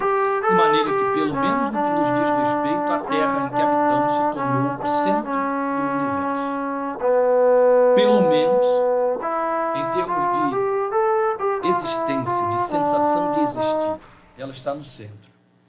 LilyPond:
\new Staff \with { instrumentName = "trombone" } { \time 4/4 \tempo 4 = 137 g'4 a'4 g'4 cis'4 | d'2. cis'4 | d'2 cis'4 d'4 | cis'1 |
b1~ | b4 e'2 f'4 | g'4 a'4 g'8 f'8 e'4 | f'4 d'2 dis'4 | }